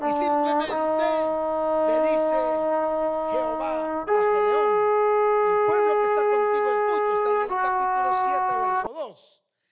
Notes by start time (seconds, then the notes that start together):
0.00 D4
0.69 D#4
4.07 G#4
7.49 F#4